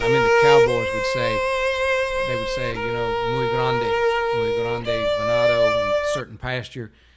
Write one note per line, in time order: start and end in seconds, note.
0.00 0.66 A#4
0.66 2.73 C5
2.75 4.82 A#4
4.85 6.21 D5